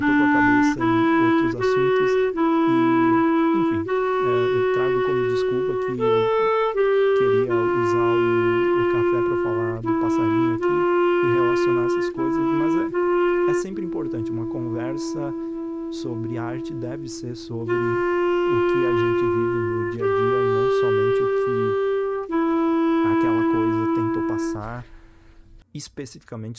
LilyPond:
\new Staff \with { instrumentName = "clarinet" } { \time 4/4 \tempo 4 = 78 d'4 e'4 fis'4 e'4~ | e'4 fis'2~ fis'8. a'16~ | a'8. g'4 f'2~ f'16~ | f'8. e'4 f'2 e'16~ |
e'8. f'4 e'2~ e'16~ | e'2. f'4~ | f'2 g'2~ | g'4 e'2. | }